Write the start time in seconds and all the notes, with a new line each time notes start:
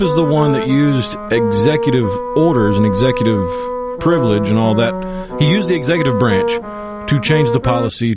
0.00 B3
0.34 A3
0.67 G#3
1.33 A#3
2.00 B3
3.97 E3
4.61 F#3
5.27 B2
5.94 B3
6.27 A#3
6.61 G#3
7.26 A#3
7.62 C4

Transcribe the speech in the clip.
is the one that used executive orders and executive privilege and all that. He used the executive branch to change the policy